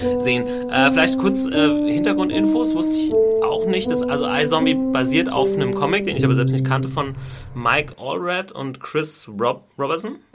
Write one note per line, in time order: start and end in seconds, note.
0.00 0.75 B3
0.75 1.52 C4
1.53 2.30 D4
2.31 3.08 D#4
3.09 3.84 A3
3.84 4.59 B3
4.59 5.35 C4
5.35 6.12 G3
6.16 6.93 C3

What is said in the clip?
sehen. Äh, vielleicht kurz äh, Hintergrundinfos, wusste ich auch nicht, dass also iZombie basiert auf einem Comic, den ich aber selbst nicht kannte, von Mike Allred und Chris Rob Robertson,